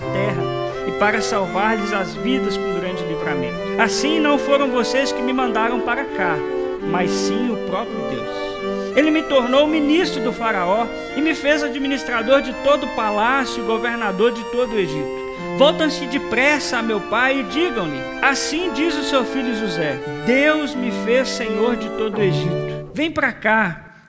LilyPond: <<
  \new Staff \with { instrumentName = "violin" } { \time 4/4 \tempo 4 = 84 c''8 d''8 e''4 f''4 e''4 | d''4. c''4 b'4 a'8~ | a'4. g'4 d''4.~ | d''8 e''4 f''2~ f''8~ |
f''8 g''4 a''4 ais''4.~ | ais''4. a''2~ a''8~ | a''8 g''4. a''4 g''4 | fis''4 e''2 d''4 | }
  \new Staff \with { instrumentName = "viola" } { \time 4/4 g'4 c''4. d''16 c''4~ c''16~ | c''4 b'8 a'4. g'4 | fis'16 e'16 fis'4 d'4 g'4.~ | g'4. c''8 a'8 ais'4.~ |
ais'4. c''4 d''4.~ | d''8 c''2. d''8~ | d''4 c''8 ais'8 a'2~ | a'4 b'4 a'8 g'8 fis'4 | }
  \new Staff \with { instrumentName = "horn" } { \time 4/4 e'8 f'8 g'4 f'4 g'4 | a'4 g'4 fis'16 e'16 d'4 e'8~ | e'8 d'8 c'8 b4. c'8 d'8 | b8 c'4. dis'8 d'8 dis'8 f'8 |
d'8 dis'2 f'4 ais'8~ | ais'8 g'4 f'2~ f'8~ | f'4 e'2. | d'2 cis'4 a4 | }
  \new Staff \with { instrumentName = "double bass" } { \time 4/4 c4 c'8 b8 a4 g4 | fis8 f8 g8 a4 b4 c'8~ | c'8 d'4 g4. a8 b8 | g8 c'8 ais8 a8 f8 ais8 c'8 d'8 |
ais8 dis'8 d'8 c'4 ais4.~ | ais8 c'4 f4 f'8 e'8 d'8 | c'8 ais8 c'4 cis'2 | d'4 g4 a4 d4 | }
>>